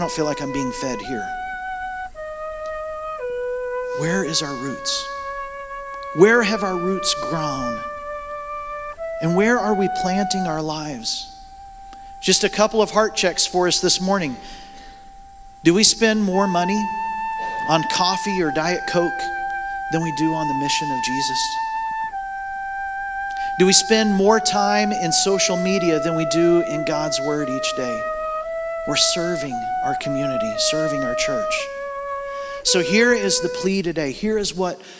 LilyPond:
\new Staff \with { instrumentName = "flute" } { \time 4/4 \tempo 4 = 57 b'4 fis''4 dis''4 b'4 | cis''2 d''2~ | d''8 e''8 fis''4 g''2~ | g''2.~ g''8 a''8~ |
a''4. g''4. a''4~ | a''4 g''2 fis''4 | e''2 dis''4 e''4 | fis''8 e''8 dis''4 cis''4 b'4 | }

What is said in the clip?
don't feel like I'm being fed here. Where is our roots? Where have our roots grown? And where are we planting our lives? Just a couple of heart checks for us this morning. Do we spend more money on coffee or Diet Coke than we do on the mission of Jesus? Do we spend more time in social media than we do in God's Word each day? We're serving our community, serving our church. So here is the plea today. Here is what